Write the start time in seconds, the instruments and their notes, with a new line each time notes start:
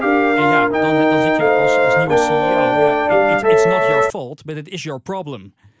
0.00 tuba D4, trombone G4, horn A#4, trumpet F5
0.37 trombone F4
0.70 tuba D#4, trombone D#4, trumpet G5
1.37 tuba A3, horn C5, trumpet F5
2.07 tuba A#3, trombone D4, horn A#4, trumpet G5
2.40 horn C5
2.73 tuba A3, horn D5
3.09 tuba G3, trumpet F5
3.41 tuba A3, trombone A4, horn C#5, trumpet E5